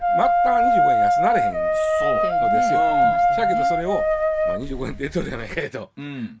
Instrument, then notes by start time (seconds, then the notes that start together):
flute
0.00 F5
1.52 D#5
2.29 F5
3.83 D#5